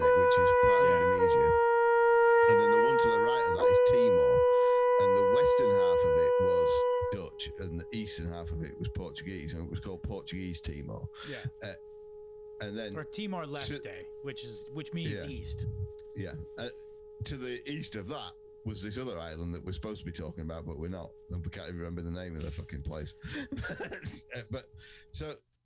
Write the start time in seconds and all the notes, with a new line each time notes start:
0.00 B4
1.18 A#4
3.59 B4
7.19 G#4